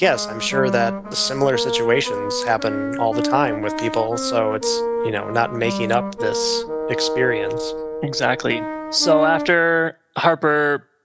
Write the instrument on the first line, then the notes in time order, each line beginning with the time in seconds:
bassoon
0.00 G#3
0.49 G3
1.03 G#3
1.51 A#3
2.03 B3
2.57 C#4
3.10 D4
3.60 D#4
4.10 C4
4.60 A#3
5.11 G#3
5.62 G3
6.17 A#3
6.66 D#3
8.48 D#4
8.99 D4